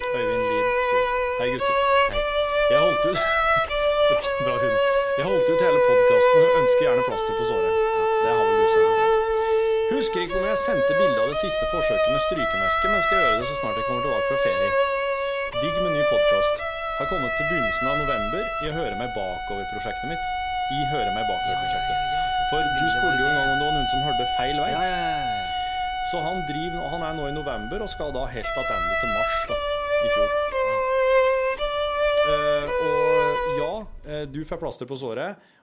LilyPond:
\new Staff \with { instrumentName = "violin" } { \time 4/4 \tempo 4 = 57 b'4. cis''8 d''4 e''8 d''8 | cis''4 b'4.~ b'16 a'4~ a'16~ | a'4.~ a'16 cis''4 dis''4 e''16~ | e''8. cis''2 d''4 e''16~ |
e''4.~ e''16 fis''2~ fis''16~ | fis''1~ | fis''2. e''4 | d''4 c''4 d''4 b'4 | }